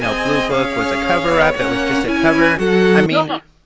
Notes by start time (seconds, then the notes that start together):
0.00 C4 G#4 D#5 G#5
0.49 C#4 C#5 F5
1.28 B3
1.55 A#3 C#4 F#5
2.05 C#4 E4 G#5
2.32 B4
2.56 F#3 F#4 A4 F#5